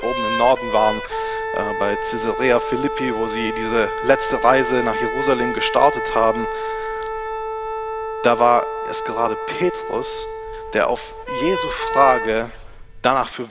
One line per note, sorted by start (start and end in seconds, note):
0.00 0.54 C5
0.54 1.08 B4
1.09 11.25 A4
11.25 11.78 B4
11.78 12.32 A4